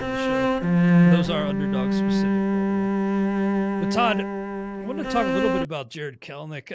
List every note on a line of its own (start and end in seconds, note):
0.00 0.61 C4
0.61 1.25 F3
1.25 5.03 G3
5.03 5.65 C4